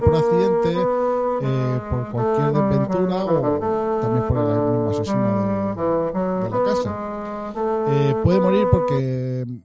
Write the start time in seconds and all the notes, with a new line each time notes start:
0.00 A#3
0.72 B3
1.41 G#3
2.16 A3
2.52 G3
2.88 F#3
3.25 E3
3.41 D3
3.60 A3
4.32 D3
5.05 G3
5.75 E3
6.13 F#3
6.50 B3
6.84 G#3
7.53 A3
8.28 B3